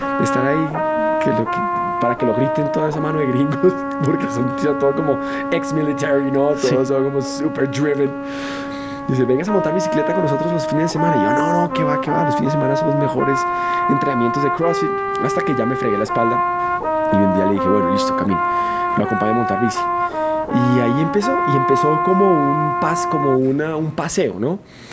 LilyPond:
\new Staff \with { instrumentName = "trombone" } { \time 4/4 \tempo 4 = 82 cis'4 dis'4 f'4 dis'4 | cis'1~ | cis'1~ | cis'4 dis'2 d'4 |
c'8 d'8 dis'4 f'2 | g'2 f'4 dis'4 | c'4 f'4 fis'4 f'8 dis'8 | cis'4 f'2. | }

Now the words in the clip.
de estar ahí que lo que, para que lo griten toda esa mano de gringos, porque son todos como ex-military, ¿no? Todos son como super driven. Dice, vengas a montar bicicleta con nosotros los fines de semana. Y yo, no, no, que va, que va. Los fines de semana son los mejores entrenamientos de CrossFit. Hasta que ya me fregué la espalda. Y un día le dije, bueno, listo, camine. Lo acompañé a montar bici. Y ahí empezó, y empezó como un pas, como una, un paseo, ¿no?